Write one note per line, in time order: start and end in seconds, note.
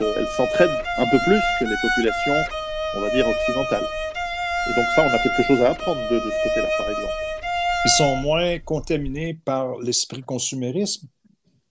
0.00 0.82 D#5
0.84 1.64 F5
1.64 2.05 F#5
2.07 2.48 F5
2.50 4.14 D#5
4.14 5.78 F5
5.79 7.42 D#5
7.42 8.24 F5